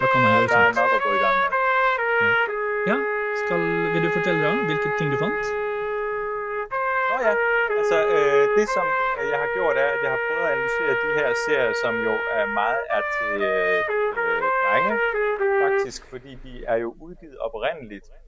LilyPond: \new Staff \with { instrumentName = "trumpet" } { \time 4/4 \tempo 4 = 121 c''4 ais'8 c''8 cis''4 c''4 | ais'4 gis'2.~ | gis'1~ | gis'4. c''4 ais'4 gis'8~ |
gis'4. c''4 ais'4.~ | ais'1~ | ais'2 d''4 dis''4 | gis'8 ais'8 c''4 ais'8 gis'8 g'4 | }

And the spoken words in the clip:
Da kan man ja, gjøre sånt. Det er nok å gå i gang med. Ja. ja, skal, vil du fortelle da hvilke ting du fant? Nå ja, altså øh, det som øh, jeg har gjort er, at jeg har prøvet at analysere de her serier, som jo er meget er til øh, øh, drenge, faktisk, fordi de er jo udgivet oprindeligt